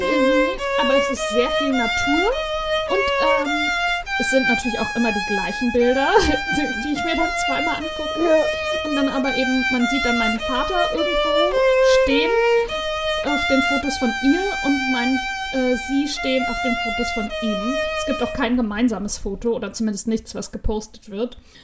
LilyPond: \new Staff \with { instrumentName = "violin" } { \time 4/4 \tempo 4 = 104 c''4 cis''4 dis''4 f''4 | dis''4 cis''4 f''4 g''4 | gis''2 g''2 | f''4. dis''2~ dis''8 |
g''4 f''4 dis''4 d''4 | c''4 ais'4 dis''4 f''4 | g''1 | f''2 dis''2 | }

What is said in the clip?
Mhm, aber es ist sehr viel Natur und ähm, es sind natürlich auch immer die gleichen Bilder, die die ich mir dann zweimal angucke. Ja. Und dann aber eben, man sieht dann meinen Vater irgendwo stehen auf den Fotos von ihr und mein, äh, sie stehen auf den Fotos von ihm. Es gibt auch kein gemeinsames Foto oder zumindest nichts, was gepostet wird.